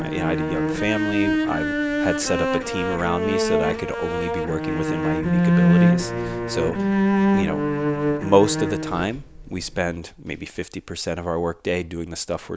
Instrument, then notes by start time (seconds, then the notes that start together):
cello
0.00 D#3
0.77 D#4
1.48 D4
2.24 C4
2.61 A#3
3.00 A3
3.74 A#3
4.48 D#3
5.23 F3
5.98 A#2
6.74 G3
7.46 D3
8.22 D#3